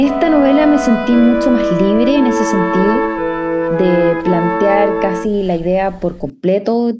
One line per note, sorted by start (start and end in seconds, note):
0.00 2.11 G#3
0.00 1.07 B3
0.00 2.12 B4
0.00 1.07 E5
1.07 5.29 E4
1.07 2.13 D5
2.12 3.17 A3
2.12 3.70 A4
2.12 3.17 C#5
3.17 4.22 E3
3.17 4.22 B4
3.72 4.24 G#4
4.23 5.28 A3
4.23 5.29 A4
4.23 5.30 C#5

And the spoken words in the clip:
esta novela me sentí mucho más libre en ese sentido de plantear casi la idea por completo,